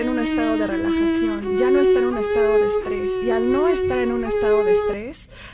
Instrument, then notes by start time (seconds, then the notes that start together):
viola
0.00 D#4
0.70 E4
1.42 F#4
2.11 G#4
2.83 F#4
4.24 G#4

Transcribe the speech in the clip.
en un estado de relajación, ya no está en un estado de estrés. Y al no estar en un estado de estrés,